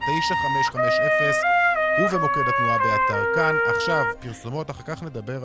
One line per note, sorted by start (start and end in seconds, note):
0.00 0.70 A#5
0.75 1.42 D#5
1.42 1.75 F5
1.75 2.10 D#5
2.12 2.79 C#5
2.79 3.12 C5
3.12 4.17 A#4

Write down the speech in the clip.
9550 ובמוקד התנועה באתר כאן. עכשיו, פרסומות, אחר כך נדבר